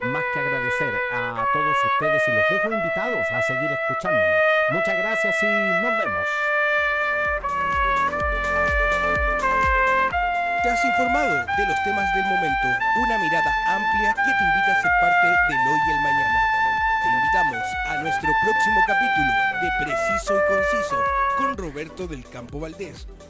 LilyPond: \new Staff \with { instrumentName = "trumpet" } { \time 4/4 \tempo 4 = 89 b'2 cis''4 dis''4 | e''2 dis''4 e''4~ | e''4 d''2 cis''4 | d''2 c''4 f''4~ |
f''4 g''2 a''4~ | a''4 g''4 f''4 a''4~ | a''2 fis''8. g''16 a''4 | g''4 fis''8 e''8 d''4 cis''4 | }